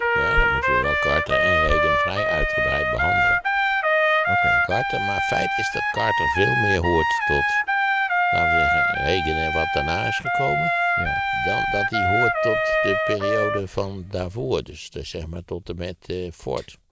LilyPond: \new Staff \with { instrumentName = "trumpet" } { \time 4/4 \tempo 4 = 141 ais'4. c''8 d''4 dis''4 | d''4 dis''2 f''4 | g''4 dis''4 f''4 g''4~ | g''4. gis''8 ais''4 gis''4 |
ais''4 gis''4 g''4 f''4~ | f''4 g''2. | f''2 g''2 | f''4 dis''2 d''4 | }